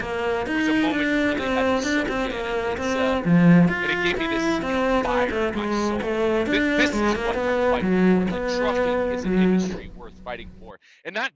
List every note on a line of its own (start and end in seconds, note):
0.00 0.46 A#3
0.46 0.90 D#4
0.90 1.37 D4
1.38 1.83 C4
1.83 2.06 D4
2.08 2.30 C4
2.30 2.77 A#3
2.77 3.23 C4
3.25 3.68 F3
3.68 4.14 F4
4.17 4.62 E4
4.62 5.05 C4
5.05 5.28 B3
5.30 5.53 A3
5.54 6.00 G#3
6.01 6.46 A3
6.46 6.92 D4
6.92 7.15 G#3
7.15 7.34 A#3
7.34 7.80 B3
7.81 8.27 F#3
8.30 9.22 B3
9.23 9.70 F#3